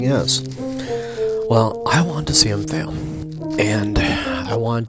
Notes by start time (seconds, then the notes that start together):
0.00 C3
0.57 C4
0.87 A#3
1.15 A3
1.69 A#3
2.25 D#3
3.40 D#4
3.93 D4
4.23 C4
4.48 A#3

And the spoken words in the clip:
yes. Well, I wanted to see them fail. And I wanted